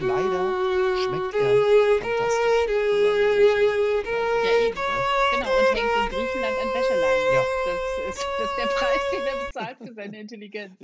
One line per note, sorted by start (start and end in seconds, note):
0.00 1.32 F#4
1.32 2.01 G#4
2.02 2.67 A#4
2.67 4.04 G#4
4.04 4.72 A#4
4.75 5.44 C#5
5.45 5.75 C5
5.75 6.09 A#4
6.11 8.15 C5
8.15 9.51 C#5